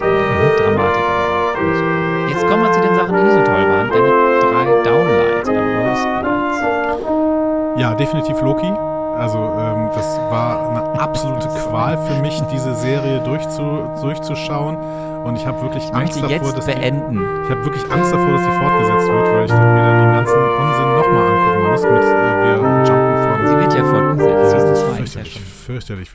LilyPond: <<
  \new Staff \with { instrumentName = "trumpet" } { \time 4/4 \tempo 4 = 77 dis''4 d''4 c''2 | ais'4 c''4 d''4 dis''4 | f''4 g''2.~ | g''1~ |
g''1~ | g''2. c''4~ | c''4 ais'4 d''4 c''4 | ais'4 a'2 g'4 | }
  \new Staff \with { instrumentName = "horn" } { \time 4/4 ais'2. a'4 | g'4 f'2 dis'4 | ais'1~ | ais'1~ |
ais'1~ | ais'1 | a'4 f'4 ais'4. a'8~ | a'8 g'4. fis'4 d'4 | }
  \new Staff \with { instrumentName = "trombone" } { \time 4/4 g'4 f'4 g'4 f'4 | d'4 c'4 ais8 ais'8 gis'8 fis'8 | f'8 d'8 dis'2.~ | dis'1~ |
dis'1~ | dis'2 g'4 f'4~ | f'8 dis'8 d'4 f'4.~ f'16 dis'16 | d'4 dis'4 d'8 c'8 ais4 | }
  \new Staff \with { instrumentName = "tuba" } { \time 4/4 g8 a8 ais4 e4 f4 | g4 a4 ais4 c'4 | d'8 ais8 dis'2 dis4~ | dis1~ |
dis1~ | dis2. f4~ | f4 ais,4 ais4 f4 | g4 c4 d4 g4 | }
>>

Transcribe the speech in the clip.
in der Mhm. Dramatik, aber auch fand ich super. Jetzt kommen wir zu den Sachen, die nicht so toll waren. Deine drei Downlights oder Worst Lights. Ja, definitiv Loki. Also ähm, das war eine absolute Qual für mich, diese Serie durchzu, durchzuschauen. Und ich habe wirklich Ich Angst davor, dass beenden. die, ich habe wirklich Angst davor, dass die fortgesetzt wird, weil ich mir dann den ganzen Unsinn nochmal angucken muss mit äh, wir jumpen von Sie wird ja fortgesetzt. ja, Season das ist 2 ist ja fürchterlich, schon. fürchterlich.